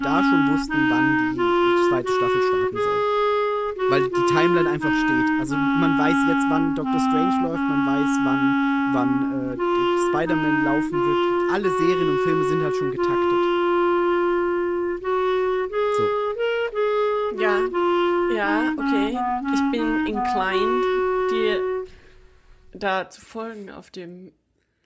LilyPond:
\new Staff \with { instrumentName = "clarinet" } { \time 4/4 \tempo 4 = 88 cis'4 dis'4 f'4 fis'4 | gis'4. fis'8 f'4 dis'4 | cis'2 c'4 cis'4~ | cis'2 f'4 dis'4 |
f'4 fis'2 f'4~ | f'2 fis'4 gis'4 | ais'8 gis'4 fis'8 f'4 dis'8 cis'8 | b8 cis'8 dis'8 b8 fis'2 | }